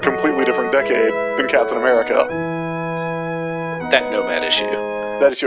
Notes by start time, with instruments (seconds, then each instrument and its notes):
0.00 tuba F#3, trombone F#4, horn A4, trumpet D#5
0.74 tuba G#3, trombone E4, horn B4, trumpet E5
1.51 tuba A3, horn C#5, trumpet F#5
1.89 tuba B3, trombone D#4, horn B4
2.27 tuba E3, trombone E4, trumpet G#5
3.80 tuba B3, trombone D#4, trumpet F#5
4.54 tuba G#3, horn C5, trumpet G#5